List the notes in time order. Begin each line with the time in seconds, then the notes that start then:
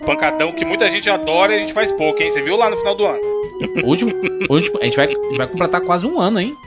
0.00 D#4
0.52 E4
1.02 D#4
1.75 G4
1.98 G#4
2.48 A#4
3.00 G#4
3.51 F#4
4.50 G#4
5.46 F#4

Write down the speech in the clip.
Pancadão que muita gente adora e a gente faz pouco, hein? Você viu lá no final do ano? O último, o último- a, gente vai, a gente vai completar quase um ano, hein?